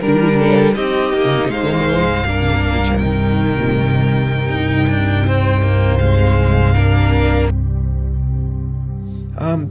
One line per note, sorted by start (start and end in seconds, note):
0.00 0.75 G3
0.00 0.73 D4
0.00 0.38 A#4
0.00 0.75 A#4
0.38 0.75 A4
0.73 1.13 C4
0.73 2.23 D#4
0.73 1.50 G4
0.73 1.50 D#5
1.13 1.48 A#3
1.48 2.23 G#3
1.48 2.27 C5
1.48 2.98 F5
2.25 2.98 A#3
2.25 3.01 D4
2.25 5.26 A#4
2.98 4.48 D#3
2.98 6.75 D#4
2.98 5.98 G5
4.48 4.86 D#4
4.88 5.26 D4
5.26 5.61 C4
5.26 6.73 C5
5.61 5.98 A#3
5.98 6.74 G#3
5.98 7.48 F5
6.73 7.50 A#3
6.73 7.50 D4
6.73 7.48 A#4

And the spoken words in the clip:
tu Biblia, ponte cómodo y escucha el mensaje. Um,